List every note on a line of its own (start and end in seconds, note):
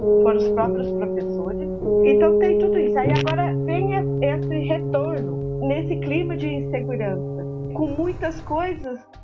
0.00 0.60 G#3
0.61 1.81 F#3
1.83 3.03 G#3
3.04 7.84 C#3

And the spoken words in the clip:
foram os próprios professores. Então tem tudo isso. Aí agora vem esse retorno nesse clima de insegurança, com muitas coisas